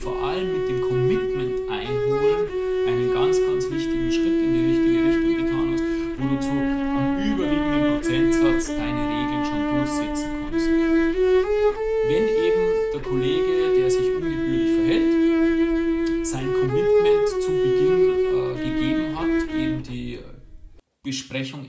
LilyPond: \new Staff \with { instrumentName = "viola" } { \time 4/4 \tempo 4 = 97 fis'2. gis'4 | fis'2 e'2~ | e'2 cis'2 | d'4 e'4 d'2~ |
d'4 e'4 fis'8 gis'8 a'4~ | a'4 fis'2 e'4~ | e'2~ e'8 fis'8 gis'4 | fis'2 dis'4 e'8 dis'8 | }